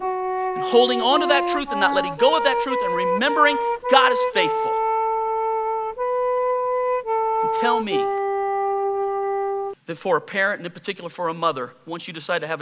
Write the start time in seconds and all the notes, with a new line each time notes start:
0.00 F#4
1.06 F4
1.62 C#4
2.17 A#4
2.67 B4
3.24 A#4
3.82 B4
4.32 A4
5.96 B4
7.03 A4
7.86 G4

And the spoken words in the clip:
And holding on to that truth and not letting go of that truth and remembering God is faithful. And tell me that for a parent, and in particular for a mother, once you decide to have